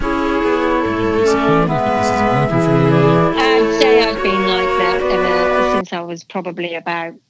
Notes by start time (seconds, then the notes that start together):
0.00 C#4 E4 G#4 C#5
0.43 B3
0.80 A4
0.86 A3
1.23 C#4 D5
1.66 G#3 B3 B4 E5
2.48 E3 E4 G#4
2.90 D5
3.32 A3 A4 C#5
4.15 A#3 F#4 C#5
4.99 B3 B4 D5